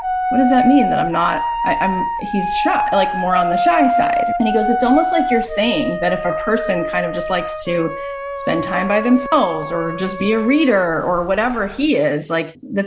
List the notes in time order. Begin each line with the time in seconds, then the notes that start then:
0.00 F#5
1.11 A#5
2.19 G#5
3.29 F5
4.37 F#5
5.46 D#5
7.64 C#5